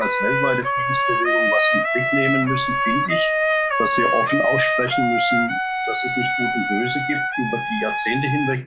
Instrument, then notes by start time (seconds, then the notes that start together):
trumpet
0.00 B4
0.63 C#5
1.24 D#5
1.84 E5
2.46 C#5
3.09 D#5
3.70 C#5
4.26 D#5
4.90 F5
5.48 F#5
7.32 G#5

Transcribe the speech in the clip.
als weltweite Friedensbewegung was in den Blick nehmen müssen, finde ich, dass wir offen aussprechen müssen, dass es nicht Gut und Böse gibt, über die Jahrzehnte hinweg